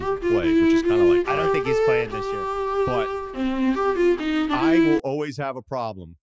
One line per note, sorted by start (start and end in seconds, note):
0.00 0.21 G4
0.21 0.42 F4
0.42 0.83 E4
0.83 1.25 F4
1.25 1.65 G4
1.65 2.07 A4
2.10 3.34 G4
3.34 3.75 C4
3.75 3.96 G4
3.96 4.16 F4
4.19 4.49 D#4
4.49 4.59 D4
4.59 5.00 E4